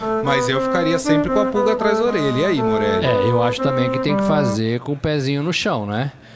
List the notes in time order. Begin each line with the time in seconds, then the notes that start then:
0.00 A3
0.23 B3
0.50 C4
1.04 D4
1.26 C4
1.53 B3
1.78 A3
2.05 G#3
2.55 A3
3.03 B3
3.57 C4
4.07 G3